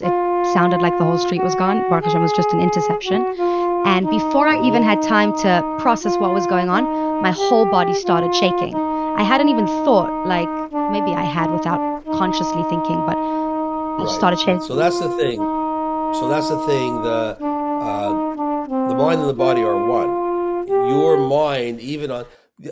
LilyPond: \new Staff \with { instrumentName = "saxophone" } { \time 4/4 \tempo 4 = 90 f'2 fis'4 gis'4~ | gis'8 fis'8 f'4 dis'2~ | dis'4 f'4 dis'4 g'4 | f'4 dis'2. |
d'4 dis'8 d'8 dis'2~ | dis'2 f'4 dis'4~ | dis'2 d'4 dis'8 d'8 | c'4 f'2 g'4 | }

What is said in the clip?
It sounded like the whole street was gone. Baruch Hashem was just an interception. And before I even mm-hmm. had time to process what was going on, my whole body started shaking. I hadn't even thought, like maybe I had without consciously thinking, but I right. started shaking. So that's the thing. So that's the thing. The uh, the mind and the body are one. Your mind, even on